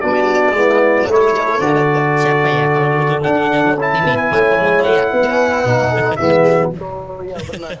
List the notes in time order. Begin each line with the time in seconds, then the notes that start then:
0.00 B3 D4 F#4 D5
0.53 G#3 B3 E4
1.07 A3 E4 A4 C#5
1.59 D3 F#4 D5
3.22 D4 F#5
3.75 C#4 E4
3.81 A5
4.03 B3 B4
4.16 G#5
4.31 A3 C#5
4.60 G#3
4.84 A3 F#5
5.11 B3 B4
5.64 B2 D#4
5.90 A4
6.15 E3 B3 G#4 E5